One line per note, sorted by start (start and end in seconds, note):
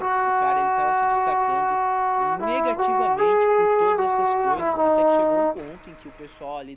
0.00 2.39 F#4
2.39 2.78 E4
2.78 3.17 F#4
3.17 3.97 G#4
3.97 4.57 F#4
4.58 4.76 E4
4.76 5.56 D#4